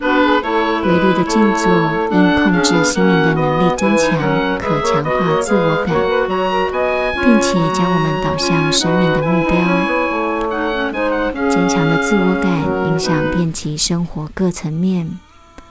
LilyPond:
<<
  \new Staff \with { instrumentName = "oboe" } { \time 4/4 \tempo 4 = 143 b'4 cis''4 b'4 cis''4~ | cis''4 fis''4 f''4 fis''4 | dis''4 gis''4 fis''4 e''4 | dis''4 f''4 fis''4 ais''4 |
gis''2 ais''2 | gis''4 fis''4 gis''2~ | gis''4 fis''4 gis''8 fis''8 f''4~ | f''2 ais'4 b'4 | }
  \new Staff \with { instrumentName = "saxophone" } { \time 4/4 fis'8 gis'8 a'4 b'4 a'4~ | a'2 gis'4 fis'4~ | fis'4 b'4 ais'4 b'8 cis''8 | dis''8 cis''8 b'4 cis''8 b'8 cis''8 ais'8 |
dis''4 cis''2.~ | cis''4 b'2 cis''4~ | cis''2 c''4 gis'4~ | gis'2 fis'2 | }
  \new Staff \with { instrumentName = "clarinet" } { \time 4/4 d'4 e'2.~ | e'4 d'2 cis'4 | b4 e'8 dis'8 cis'4 gis'4 | fis'4 gis'4 fis'2~ |
fis'4 f'4 fis'2 | f'4 fis'4 e'2~ | e'4 dis'8 cis'8 dis'4 cis'4~ | cis'2. dis'4 | }
  \new Staff \with { instrumentName = "bassoon" } { \time 4/4 b4 a4 gis4 a4~ | a4 d'4 cis'8 b8 ais4 | b4 e4 fis4 gis8 ais8 | b8 ais8 gis4 ais4 fis4 |
b4 cis'4 fis2 | cis'4 dis'4 e'8 dis'8 cis'8 b8 | a2 gis4 cis'4~ | cis'4 cis4 fis4 b,4 | }
>>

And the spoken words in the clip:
规律的静坐，因控制心灵的能力增强，可强化自我感，并且将我们导向生命的目标。坚强的自我感影响遍及生活各层面。